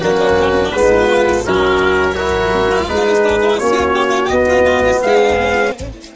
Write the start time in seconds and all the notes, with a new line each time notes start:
0.00 F#3 A#3 C#4 F#4
0.70 G#3 B3 D#4 B4
1.09 F4
1.44 F#3 C#4 F#4 A#4
2.15 E4 F#4 A#4
2.87 G#3 D#4 G#4 B4
3.58 A#3 C#4 F#4 C#5
4.28 B3 D#5
5.02 G#3 G#4 F5